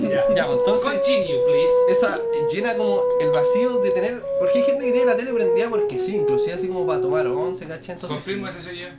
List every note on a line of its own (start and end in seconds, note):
0.00 0.43 C#5
0.43 0.86 B4
0.86 1.25 C#5
1.25 2.11 B4
2.14 2.57 A#4
2.57 4.18 B4
4.20 4.80 C#5
4.80 5.22 B4
5.28 5.69 A#4
5.69 5.90 G#4
5.90 6.09 F#4
6.09 6.52 G#4
6.54 7.61 F#4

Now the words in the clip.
Ya. Ya, pues, entonces... Continue, please. esa llena como el vacío de tener. Porque hay gente que tiene la tele prendida porque sí, inclusive así como para tomar once, ¿cachai? Entonces. Confirmo ese soy yo.